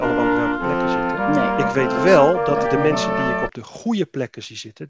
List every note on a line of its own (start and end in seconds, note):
0.00 0.58 A#2
0.00 0.59 D4
0.00 2.62 F4
0.00 0.55 A#4
0.58 1.15 F3
0.58 1.17 C4
0.58 1.16 A4
1.15 1.74 G3
1.15 1.75 A#3
1.15 1.75 A#4
1.75 2.33 A3
1.75 2.30 C4
1.75 2.33 C5
2.30 2.88 A#3
2.30 2.89 A#3
2.30 3.49 D5
2.62 2.91 G4
2.89 3.48 F#3
2.89 3.48 A3
2.89 3.49 A4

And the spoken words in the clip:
allemaal op welke plekken zitten. Nee, ik weet wel dat de mensen die ik op de goede plekken zie zitten,